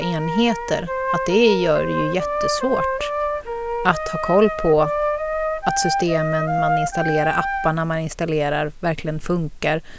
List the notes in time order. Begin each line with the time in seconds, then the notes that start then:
0.00 A#4
0.86 C5
1.29 A#4
1.73 C5
2.18 D5
2.59 C5
2.98 D5
3.45 A#4
3.89 D#5
4.76 D5
5.17 D#5
5.62 G5
6.06 D#5
6.46 F5
6.91 G5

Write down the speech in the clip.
enheter. Att det gör det ju jättesvårt att ha koll på att systemen man installerar, apparna man installerar verkligen funkar.